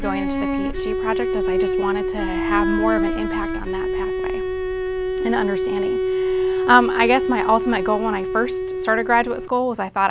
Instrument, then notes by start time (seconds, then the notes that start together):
viola
0.00 C#4
0.74 F#4
2.17 E4
3.64 F#4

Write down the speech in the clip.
going into the PhD project as I just wanted to have more of an impact on that pathway and understanding. Um, I guess my ultimate goal when I first started graduate school was I thought